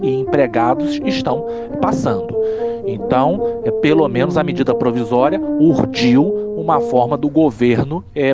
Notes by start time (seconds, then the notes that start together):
0.00 G4
0.26 F4
0.51 E4
0.74 D4
1.02 C4
1.29 A#3
1.69 D4
1.78 C4
2.06 A#3
2.32 A3
2.58 A#3
2.82 G3
2.98 A#3
3.08 C4
3.37 A#3
3.61 A3
3.87 G3
4.12 F3
4.66 A#3
5.19 D#4
5.41 D4
5.68 C4
5.94 A#3
6.19 G#3
6.70 A#3